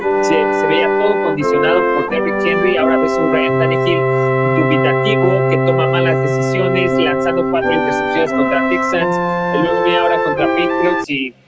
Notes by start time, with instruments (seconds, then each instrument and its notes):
0.00 tuba G3, trombone D4, horn G4, trumpet B4
1.38 tuba A3, trombone C4, horn F4, trumpet C5
2.08 trombone G3, tuba B3, horn G4, trumpet D5
2.76 trombone C4, tuba C4, trumpet E5
3.47 tuba C3
6.90 tuba C4
7.60 tuba B3, trombone D4, trumpet G5
8.26 tuba C4, trombone C4, trumpet E5
8.62 horn C5
8.98 tuba F3, trombone F4, trumpet A5
9.66 tuba F4, trombone A4
10.36 tuba E4, trombone G4, trumpet G5
10.69 trumpet A5